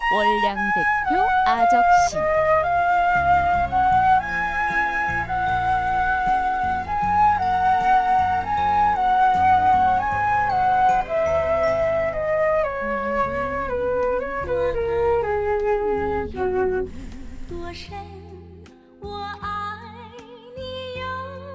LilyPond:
\new Staff \with { instrumentName = "flute" } { \time 4/4 \tempo 4 = 114 ais''4 gis''4 fis''4 f''4 | dis''4 f''2 fis''4 | gis''2 fis''2~ | fis''4 gis''4 fis''2 |
gis''4 fis''2 gis''4 | fis''4 e''2 dis''4 | cis''2 b'4 cis''8 b'8 | ais'4 gis'2 fis'4 | }